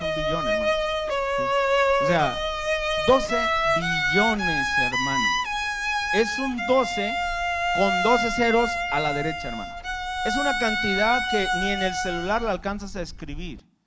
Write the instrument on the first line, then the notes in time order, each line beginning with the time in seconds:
violin
0.00 D#5
1.09 C#5
2.18 D#5
3.29 E5
3.81 F#5
4.38 G#5
4.92 B5
5.44 G#5
6.57 F5
9.83 F#5